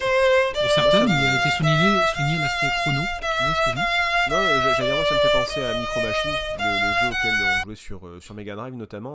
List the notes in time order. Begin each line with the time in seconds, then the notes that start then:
0.00 C5
0.54 D5
1.07 F5
1.63 E5
2.14 F5
3.21 E5
3.76 F5
4.29 E5
4.81 D5
5.49 D#5
6.58 F5
7.11 F#5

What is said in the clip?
Quoi. Pour certaines, il a été souligné, souligné l'aspect chrono. Oui, excuse-moi. Non, j'allais dire, moi, ça me fait penser à Micro Machine, le, jeu auquel on jouait sur, euh, sur Mega Drive notamment.